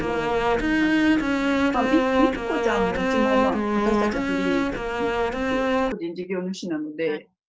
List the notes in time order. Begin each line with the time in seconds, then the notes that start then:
0.00 A#3
0.60 D#4
1.20 C#4
1.73 C4
2.35 A#3
2.95 C4
3.53 G#3
4.12 C#4
4.75 A#3
5.32 C4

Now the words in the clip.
ど、あの、ね、まあ、み、みきこちゃんもうちも、まあ、私たちはフリー個人事業主なので、はい